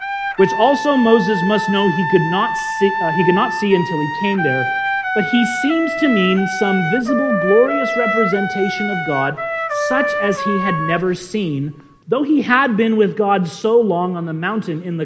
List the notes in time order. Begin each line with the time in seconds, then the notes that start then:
0.00 G5
0.37 A5
3.69 A#5
4.37 G5
5.03 F#5
5.69 E5
6.36 F#5
7.05 D5
7.67 E5
8.33 F#5
9.36 E5
9.69 D5
10.35 C#5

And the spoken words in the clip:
which also Moses must know he could not see, uh, he could not see until he came there, but he seems to mean some visible, glorious representation of God, such as he had never seen, though he had been with God so long on the mountain in the